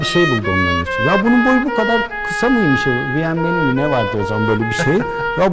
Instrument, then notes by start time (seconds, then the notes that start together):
oboe
0.00 D#5
0.43 C#5
0.85 C5
1.24 G#4
1.67 A#4
2.09 G#4
3.36 A#4
3.75 B4
4.17 A#4
4.59 G#4
5.00 A#4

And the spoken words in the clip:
bir şey buldu onların için. Ya bunun boyu bu kadar kısa mıymış? VM'nin mi ne vardı o zaman böyle bir şey? ya